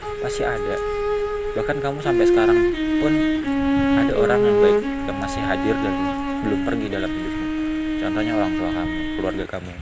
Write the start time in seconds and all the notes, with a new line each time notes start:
0.02 G#4
2.04 F4
2.73 D#4
3.44 C#4
4.13 G#3
4.82 C#4
6.90 D#4